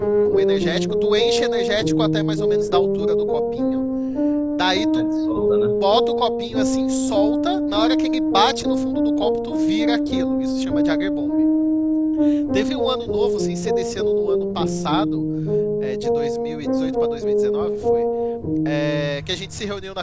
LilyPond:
\new Staff \with { instrumentName = "tuba" } { \time 4/4 \tempo 4 = 101 gis8 g8 f8 gis8 ais4 dis4 | gis8 g8 gis8 ais8 c'4 d'4 | dis'4 gis4 ais4 c'4 | d'4 dis'4 ais8 c'8 d'8 ais8 |
dis'8 d'8 c'4 d'4 dis'4~ | dis'8 d'8 c'8 ais8 gis8 f8 ais8 gis8 | g8 f8 dis4 gis4 ais4 | c'8 ais8 gis4 ais4 dis4 | }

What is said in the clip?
com energético, tu enche energético até mais ou menos da altura do copinho. Daí tu é, solta, né? bota o copinho assim, solta. Na hora que ele bate no fundo do copo, tu vira aquilo. Isso se chama Jagger Bomb. Teve um ano novo, sem ser desse ano no ano passado, é, de 2018 para 2019, foi é, que a gente se reuniu na